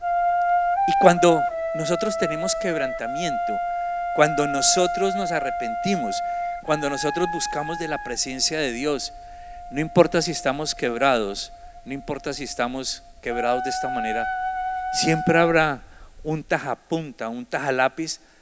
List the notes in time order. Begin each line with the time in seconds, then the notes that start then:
0.00 F5
0.75 G5
1.15 F5
1.49 E5
3.02 F5
6.64 G#5
8.15 F5
13.28 F#5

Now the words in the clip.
Y cuando nosotros tenemos quebrantamiento, cuando nosotros nos arrepentimos, cuando nosotros buscamos de la presencia de Dios, no importa si estamos quebrados, no importa si estamos quebrados de esta manera, siempre habrá un tajapunta, un tajalápiz